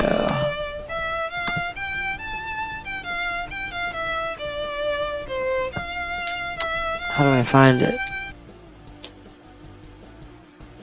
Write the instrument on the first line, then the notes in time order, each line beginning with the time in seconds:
violin
0.00 D5
0.89 E5
1.30 F5
1.75 G5
2.18 A5
2.84 G5
3.03 F5
3.50 G5
3.71 F5
3.92 E5
4.38 D5
5.27 C5
5.72 F5
6.56 E5
6.99 F5
7.44 G5